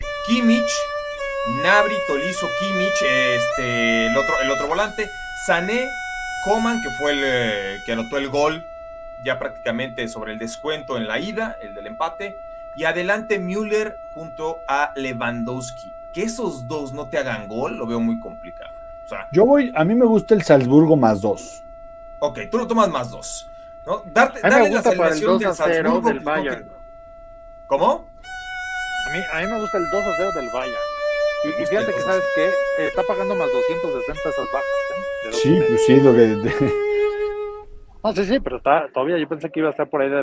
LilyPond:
\new Staff \with { instrumentName = "violin" } { \time 4/4 \tempo 4 = 51 d''4 cis''4 d''4 e''4 | fis''2. e''4~ | e''1~ | e''1~ |
e''1~ | e''1 | fis''4 e''4 d''4 cis''4 | b'4 cis''4 a'4 gis'4 | }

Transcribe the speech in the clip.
Kimmich, Nabri, Tolizo, Kimmich, este, el, otro, el otro volante, Sané, Coman, que fue el eh, que anotó el gol ya prácticamente sobre el descuento en la ida, el del empate, y adelante Müller junto a Lewandowski. Que esos dos no te hagan gol, lo veo muy complicado. O sea, Yo voy, a mí me gusta el Salzburgo más dos. ok, tú lo tomas más dos. ¿no? Darte, A mí me darle la para el salvación 2 a 0 Salzburgo, del pues, Bayern. ¿Cómo? A mí, a mí me gusta el 2 a 0 del Bayern. Y, y fíjate que, ¿sabes qué? Está pagando más 260 esas bajas, ¿eh? sí, pues sí, es lo que... No, sí, sí, pero está, todavía yo pensé que iba a estar por ahí de